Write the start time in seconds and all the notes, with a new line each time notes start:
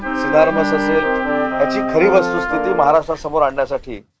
0.00 C4 D#4 G4 C5
0.50 G3 D4 A#4
1.00 D#3 C4 C5
1.23 D3 D5
1.48 C3 D#5
1.98 F3 F4 A4
2.47 D3 A#3 A#4